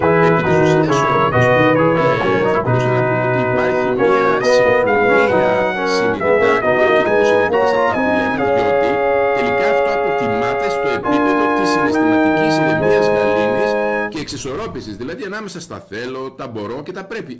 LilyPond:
<<
  \new Staff \with { instrumentName = "trumpet" } { \time 4/4 \tempo 4 = 136 b'2 cis''4 dis''4 | cis''2 b'2~ | b'4 cis''4 dis''4 f''4 | fis''2 e''4 dis''4 |
gis''4 ais''4 gis''4 f''4~ | f''1~ | f''4 gis''2 g''4~ | g''4 gis''2. | }
  \new Staff \with { instrumentName = "horn" } { \time 4/4 gis'4 fis'4 gis'8 ais'8 b'4~ | b'4 ais'4 fis'2~ | fis'2. b'4~ | b'4 ais'4 gis'4 fis'4 |
b'4 cis''4 dis''4 cis''4~ | cis''1~ | cis''4 ais'2.~ | ais'4 c''2. | }
  \new Staff \with { instrumentName = "trombone" } { \time 4/4 e'4 dis'4 e'4 fis'4 | gis'8 e'8 cis'8 dis'16 e'16 dis'2~ | dis'4 cis'4 b4. cis'8 | dis'4 cis'4 b8 cis'8 dis'4~ |
dis'4 fis'8 f'8 dis'4 gis'4~ | gis'1~ | gis'4 f'2 dis'4~ | dis'1 | }
  \new Staff \with { instrumentName = "tuba" } { \time 4/4 e4 dis4 cis4 b,8 dis8 | e8 cis8 fis4 b,2 | b4 ais4 b8 ais8 gis4 | fis2 gis8 ais8 b8 ais8 |
gis4 ais4 c'4 cis'4~ | cis'1~ | cis'4 d'2 dis'4 | dis4 gis2. | }
>>